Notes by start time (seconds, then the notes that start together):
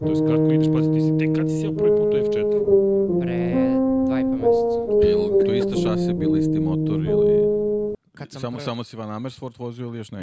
0.01 D#3
1.75 G#3
2.66 G3
3.08 F3
3.51 C4
4.42 A#3
4.86 G#3
5.29 G3
5.74 F3
6.17 D#3
7.06 G#3